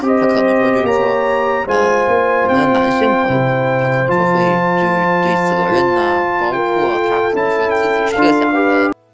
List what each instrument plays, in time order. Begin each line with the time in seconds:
0.00 tuba C4, trombone G4, horn C5
0.07 trumpet D#5
0.83 tuba A#3, horn C#5, trumpet A#5
1.65 tuba G#3, trombone F4, horn C5, trumpet G#5
2.07 tuba A#3
2.47 tuba C4, trumpet G5
3.27 tuba C3, trombone E4
4.07 tuba F3, trombone F4, trumpet A5
5.71 tuba F4
6.52 horn A#4, trumpet G5
6.91 horn A4
7.32 tuba C#4, trombone E4, trumpet A5
7.70 trumpet G5
8.11 tuba D4, trombone F4, trumpet F5
8.52 trombone G4, horn B4